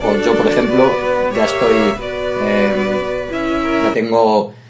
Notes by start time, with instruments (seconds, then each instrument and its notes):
0.00 cello D4, viola F#4, violin A4 D5
0.67 cello B3, violin B4
1.29 cello A#3, viola G4, violin C#5 E5
1.95 cello B3, viola F#4, violin B4 D5
3.30 cello C#4, viola E4, violin E5
3.62 violin A#4